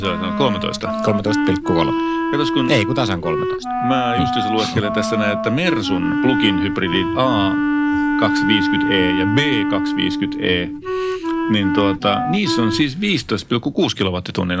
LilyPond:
\new Staff \with { instrumentName = "clarinet" } { \time 4/4 \tempo 4 = 150 gis2 a4 d'4 | e'1 | fis'4 b2. | a2 e'8 cis'8 d'4~ |
d'4 e'4 d'2~ | d'1~ | d'2. fis'4 | e'4 d'4 b4 e'4 | }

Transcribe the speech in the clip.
se on, 13. 13,3. Katos, kun Ei, kun tasan 13. mä justiinsa lueskelen tässä näin, että Mersun plug-in hybridit A250e ja B250e, niin tuota, niissä on siis 15,6 kilowattitunnin